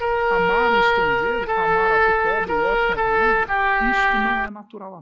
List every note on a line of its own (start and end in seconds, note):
0.00 1.46 A#4
1.46 2.46 A4
2.47 2.96 A#4
2.96 3.46 A4
3.48 4.48 G4